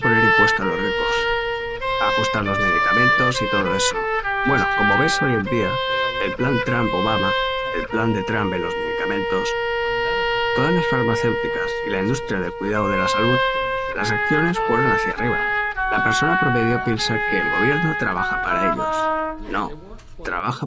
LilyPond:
\new Staff \with { instrumentName = "oboe" } { \time 4/4 \tempo 4 = 99 a'4 ais'2 c''4 | d''4. c''8 b'8 a'8 g'4~ | g'4 c''4. b'8 c''4~ | c''4 ais'2.~ |
ais'1~ | ais'4 c''2 gis'4 | a'4 gis'4 fis'2 | gis'2 fis'8 e'8 dis'4 | }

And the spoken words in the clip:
poner impuesto a los ricos, ajustar los medicamentos y todo eso. Bueno, como ves hoy en día, el plan Trump-Obama, el plan de Trump en los medicamentos, todas las farmacéuticas y la industria del cuidado de la salud, las acciones fueron hacia arriba. La persona promedio piensa que el gobierno trabaja para ellos. No, trabaja